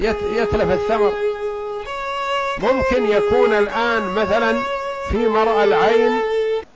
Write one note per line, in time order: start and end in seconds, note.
0.01 1.85 G#4
1.85 2.59 C#5
2.61 2.95 C5
2.95 3.69 G#4
3.71 5.14 C#5
5.14 6.62 A4